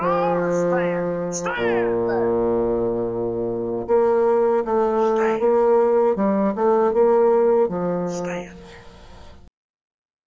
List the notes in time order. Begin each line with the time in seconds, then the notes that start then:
0.00 F3
1.55 A#2
3.87 A#3
4.64 A3
5.39 A#3
6.15 G3
6.55 A3
6.93 A#3
7.68 F3